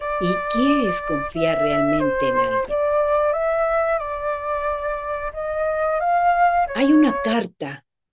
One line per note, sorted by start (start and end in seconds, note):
0.00 1.31 D5
1.35 1.99 E5
1.99 2.66 C5
2.68 3.32 D5
3.32 3.98 E5
3.98 5.32 D5
5.33 6.00 D#5
6.00 6.66 F5
6.67 7.33 C#5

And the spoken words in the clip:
y quieres confiar realmente en alguien. Hay una carta,